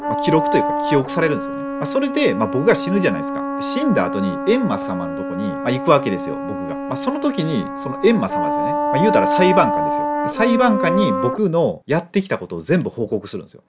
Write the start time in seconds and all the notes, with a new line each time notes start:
0.00 D4
1.05 C#4
8.29 D4
10.34 C4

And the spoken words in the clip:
まあ、記録というか記憶されるんですよね。まあ、それで、まあ、僕が死ぬじゃないですか。で死んだ後に、閻魔様のとこに、まあ、行くわけですよ、僕が。まあ、その時に、その閻魔様ですよね。まあ、言うたら裁判官ですよ。で裁判官に僕のやってきたことを全部報告するんですよ。